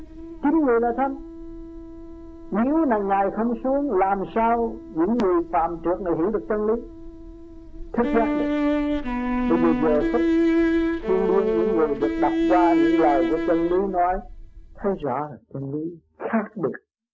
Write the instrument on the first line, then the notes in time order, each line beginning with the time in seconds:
viola
0.00 E4
8.03 D4
9.04 B3
10.00 E4
11.03 A3
12.00 E4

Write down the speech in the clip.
Chính người là thanh nếu là ngài không xuống, làm sao những người phạm trượt này hiểu được chân lý? Thức giác được bây giờ giờ phút thiên liêng những người được đọc qua những lời của chân lý nói, thấy rõ là chân lý khác biệt,